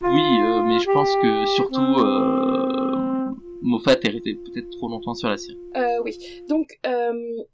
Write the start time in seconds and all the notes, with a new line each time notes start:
0.01 F4
0.83 G4
1.68 C4
3.34 F4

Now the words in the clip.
Oui, euh, mais je pense que surtout euh, Moffat est resté peut-être trop longtemps sur la série. Euh, oui. Donc, euh,